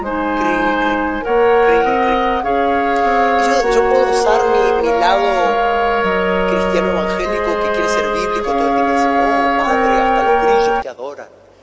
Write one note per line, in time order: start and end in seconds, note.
0.00 1.20 G#3
0.00 1.22 D#4
0.00 1.24 C5
0.00 1.24 G#5
1.22 1.83 A#3
1.22 2.42 A#4
1.22 1.84 C#5
1.22 2.43 F#5
1.83 2.43 C4
1.83 2.43 D#5
2.43 3.03 C#4
2.43 3.62 G#4
2.43 4.23 C#5
2.43 3.62 F5
3.03 3.61 C4
3.61 5.41 A#3
3.61 4.22 F#4
3.61 4.82 F#5
4.23 4.83 G#4
4.23 4.83 C5
4.83 7.23 A#4
4.83 7.23 C#5
4.83 6.03 F5
5.44 6.03 G#3
6.03 7.23 F#3
6.03 8.43 D#5
7.23 8.45 G#3
7.23 9.65 G#4
7.23 8.42 C5
8.42 9.64 C#4
8.42 10.82 C#5
8.42 9.62 F5
9.62 10.24 C4
9.62 10.82 A#4
9.62 10.82 G5
10.24 10.82 A#3